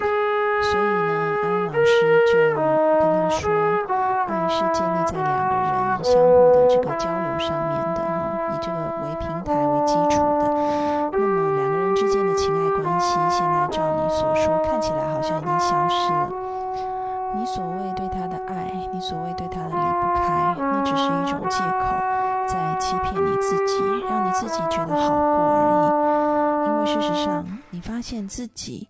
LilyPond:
\new Staff \with { instrumentName = "trombone" } { \time 4/4 \tempo 4 = 70 gis'2 ais'4 dis'4 | gis'8 fis'8 e'4 fis'4 b4 | e'2. d'4~ | d'4 g'2 f'4 |
dis'2 f'4 fis'4~ | fis'2. f'4 | cis'4 fis'2 g'4 | fis'8 e'8 d'2. | }